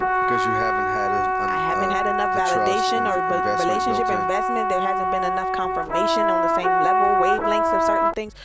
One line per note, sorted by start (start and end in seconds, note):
0.00 5.88 F#4
5.90 6.63 E4
6.63 7.39 F#4
7.40 8.14 E4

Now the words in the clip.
Because you haven't had a, an, I haven't uh, had enough validation or b- investment relationship in. investment. There hasn't been enough confirmation on the same level, wavelengths of certain things.